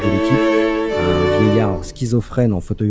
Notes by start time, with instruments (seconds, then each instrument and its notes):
0.00 cello A3, viola E4, violin A4 C#5
0.89 cello D3, viola F#4, violin D5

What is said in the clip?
de l'équipe, un vieillard schizophrène en fauteuil